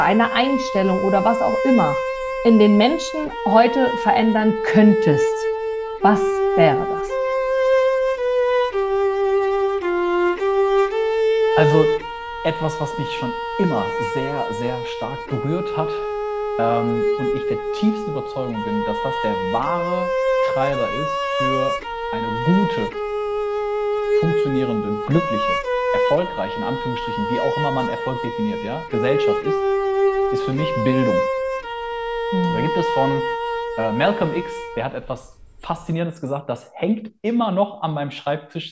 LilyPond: \new Staff \with { instrumentName = "violin" } { \time 4/4 \tempo 4 = 55 c''2. ais'4 | a'4. g'4 c''4 b'8 | g'4 f'8 g'8 a'4 ais'4~ | ais'2 gis'2~ |
gis'4 ais'4 c''4 cis''4 | ais'4 gis'2 cis''8 b'8 | ais'2~ ais'8 gis'8 g'4 | c''4 ais'2. | }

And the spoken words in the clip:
eine Einstellung oder was auch immer in den Menschen heute verändern könntest, was wäre das? Also etwas, was mich schon immer sehr, sehr stark berührt hat ähm, und ich der tiefsten Überzeugung bin, dass das der wahre Treiber ist für eine gute, funktionierende, glückliche, erfolgreiche, in Anführungsstrichen, wie auch immer man Erfolg definiert, ja, Gesellschaft ist, ist für mich Bildung. Mhm. Da gibt es von äh, Malcolm X, der hat etwas Faszinierendes gesagt, das hängt immer noch an meinem Schreibtisch,